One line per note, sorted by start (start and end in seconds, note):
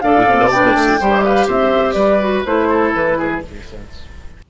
0.00 0.26 D4
0.00 0.51 A4
0.00 1.00 D5
0.00 0.48 F5
0.26 0.50 C4
0.51 0.74 B3
0.51 1.00 D4
0.51 1.23 G5
0.74 0.98 A3
1.00 1.47 G3
1.00 2.20 G4
1.00 1.24 C5
1.24 1.46 B4
1.24 1.48 F5
1.46 1.95 C4
1.46 1.94 C5
1.46 1.92 E5
1.92 2.43 G3
1.92 2.67 B4
1.92 2.41 D5
2.20 2.44 F#4
2.45 2.93 A3
2.45 3.42 E4
2.45 2.93 C5
2.69 3.18 A4
2.94 3.43 E3
2.94 3.42 B4
3.18 3.42 G#4